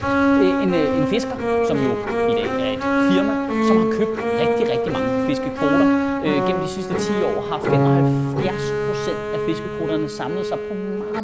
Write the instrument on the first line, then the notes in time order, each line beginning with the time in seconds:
double bass
0.00 C#4
0.68 C4
1.39 A#3
1.74 G#3
2.09 A#3
2.45 C4
2.79 C#4
3.48 A3
4.19 A#3
4.90 C4
5.56 C#4
6.25 F#3
6.96 G#3
7.68 C#3
8.39 G#3